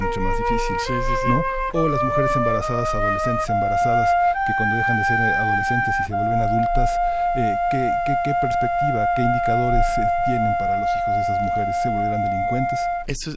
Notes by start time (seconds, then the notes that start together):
0.00 A#4
0.85 C5
1.73 D5
2.59 D#5
3.47 F5
4.33 G5
6.10 F5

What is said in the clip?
mucho más difícil, ¿no? O las mujeres embarazadas, adolescentes embarazadas que cuando dejan de ser adolescentes y se vuelven adultas, eh, ¿qué, qué, perspectiva, qué indicadores eh, tienen para los hijos de esas mujeres? ¿Se volverán delincuentes? Eso,